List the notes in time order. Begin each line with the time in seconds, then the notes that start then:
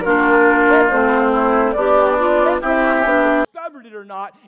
0.00 A#3 D4 F4 A#4
0.89 A3 C4 C5
1.31 E4
1.71 B3 D4 G4 D5
2.18 F4
2.61 C4 E4 G4 E5
3.04 B3 D4